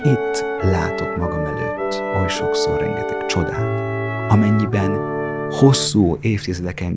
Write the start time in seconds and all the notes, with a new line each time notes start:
0.00 A3 C#4 A4 F#5
0.59 G3 E5
1.18 F#3 D4 D5
1.75 G3 B4 E5
2.36 A3 A4 F#5
2.96 G4
3.52 A2 C#4 E5
4.14 F#4
4.71 D3 A3 D5